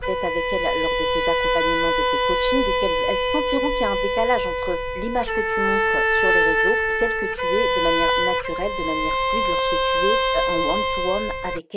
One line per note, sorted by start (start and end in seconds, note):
0.01 5.26 B4
5.26 7.36 A4
7.37 8.43 B4
8.43 11.59 C5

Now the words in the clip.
tête avec elles lors de tes accompagnements, de tes coachings et qu'elles sentiront qu'il y a un décalage entre l'image que tu montres sur les réseaux et celle que tu es de manière naturelle, de manière fluide lorsque tu es euh, en one-to-one -one avec